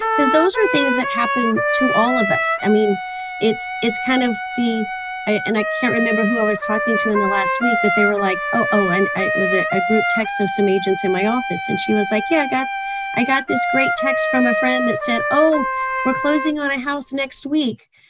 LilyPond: \new Staff \with { instrumentName = "trumpet" } { \time 4/4 \tempo 4 = 116 a'4 b'4 cis''4 d''4 | e''4 fis''2.~ | fis''2~ fis''8. dis''4~ dis''16~ | dis''8. d''4 c''4 f''4 d''16~ |
d''4.~ d''16 dis''4 f''4 g''16~ | g''1~ | g''2 f''4 dis''4~ | dis''4 d''4 c''2 | }